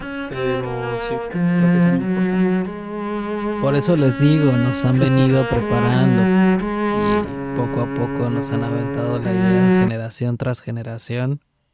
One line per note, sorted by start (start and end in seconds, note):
0.00 0.32 C#4
0.33 0.64 C4
0.64 1.29 A#3
1.33 1.99 F3
1.99 2.65 F#3
2.65 3.95 G#3
3.95 4.94 C#4
4.97 5.30 C4
5.30 5.59 A#3
5.59 5.92 G#3
5.93 6.59 F#3
6.60 7.24 G#3
7.24 9.22 C#3
9.24 9.88 F#3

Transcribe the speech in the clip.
pero sí, creo que son importantes. Por eso les digo, nos han venido preparando y poco a poco nos han aventado la idea generación tras generación